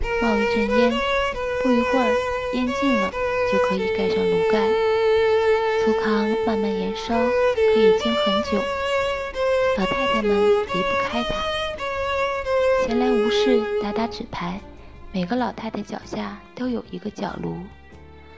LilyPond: \new Staff \with { instrumentName = "violin" } { \time 4/4 \tempo 4 = 135 ais'4. b'8 cis''4 b'4~ | b'2 cis''4 b'4~ | b'8 a'2.~ a'8~ | a'1 |
b'4 a'4 d''4 cis''4~ | cis''4 c''4 cis''4 gis'4 | cis''4 dis''4. cis''4. | c''4 gis'2. | }